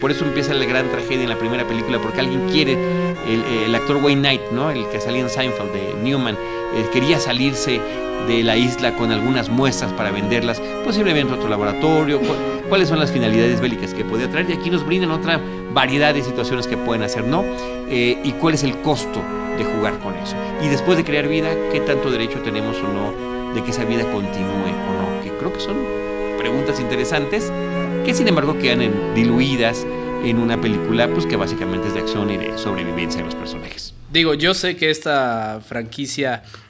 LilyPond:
<<
  \new Staff \with { instrumentName = "violin" } { \time 4/4 \tempo 4 = 57 cis''2. f''4 | dis''2 cis''4 dis''4 | f''4 dis''2 f''8 dis''8 | cis''4 ais'2 dis''4~ |
dis''2 e''4 dis''8 cis''8 | b'4 cis''4 dis''2 | b'2 cis''8 b'8 a'4 | b'4 gis'4 cis''2 | }
  \new Staff \with { instrumentName = "violin" } { \time 4/4 gis'4 ais'4. c''8 cis''4 | c''2 ais'4 gis'8 fis'8 | f'4 ais'4 gis'2~ | gis'4 fis'2.~ |
fis'2 gis'4 ais'4 | gis'4. fis'4 gis'8 ais'4 | gis'2. fis'4~ | fis'4 e'2. | }
  \new Staff \with { instrumentName = "viola" } { \time 4/4 f'2 fis'4 gis'4~ | gis'2 f'4 dis'4 | cis'2 c'4 cis'8 c'8 | cis'2. b4~ |
b4 cis'4 b4 ais4 | dis'4 cis'4 b4 ais4 | dis'2 cis'2 | b2 a4 b4 | }
  \new Staff \with { instrumentName = "cello" } { \time 4/4 cis'8 b8 ais8 gis8 fis8 f8 dis8 cis8 | gis2 ais4 c'4 | cis'4 fis4 gis4 cis4 | f4 fis2 b4~ |
b4 ais4 gis4 g4 | gis4 ais4 b4 g4 | gis2 f4 fis8 e8 | dis4 e4 a2 | }
>>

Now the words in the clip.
Por eso empieza la gran tragedia en la primera película, porque alguien quiere, el, actor Wayne Knight, ¿no? El que salía en Seinfeld de Newman, eh, quería salirse de la isla con algunas muestras para venderlas, posiblemente otro laboratorio, cu- cuáles son las finalidades bélicas que podía traer, y aquí nos brindan otra variedad de situaciones que pueden hacer, ¿no? Eh, y cuál es el costo de jugar con eso. Y después de crear vida, ¿qué tanto derecho tenemos o no de que esa vida continúe o no? Que creo que son preguntas interesantes, que sin embargo quedan en- diluidas en una película pues que básicamente es de acción y de sobrevivencia de los personajes. Digo, yo sé que esta franquicia,